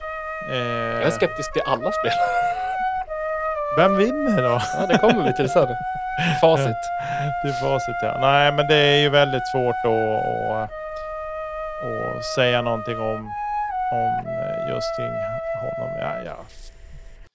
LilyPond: \new Staff \with { instrumentName = "flute" } { \time 4/4 \tempo 4 = 118 dis''2. cis''8 dis''8 | f''4 fis''4 dis''4 d''4 | dis''4 fis''4.~ fis''16 f''16 fis''4~ | fis''4 f''2.~ |
f''2 fis''2~ | fis''4 dis''2.~ | dis''2 gis''4 fis''4 | e''1 | }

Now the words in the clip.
Jag är Eh, skeptisk till alla spel. vem vinner då? ja, det kommer vi till sen. Facit. Till facit ja. Nej, men det är ju väldigt svårt att, att, att säga någonting om, om eh, just kring honom. Ja, ja.